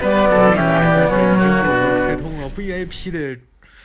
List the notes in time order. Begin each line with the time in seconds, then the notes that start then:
0.00 G3 B3 B4 D5
0.29 F#3 A4
0.55 E3 C#4 G4 E5
0.84 B3 D5
1.09 F#3 C#4 C#5
1.38 A#3 F#4
1.63 B2 D4 B4